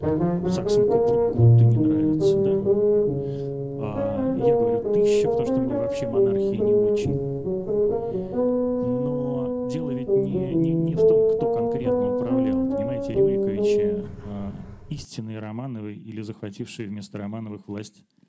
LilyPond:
\new Staff \with { instrumentName = "tuba" } { \time 4/4 \tempo 4 = 137 dis8 f8 fis8 gis8 ais4 ais,4 | dis4 g4 gis4 cis4~ | cis4 cis'8 c'8 ais4 gis4 | ais8 c'8 cis'4 g4 gis4 |
cis4 fis8 gis8 ais8 fis8 b4~ | b2. g8 fis8 | e4 a4 ais4 b4 | c'4 cis'4 g4 gis4 | }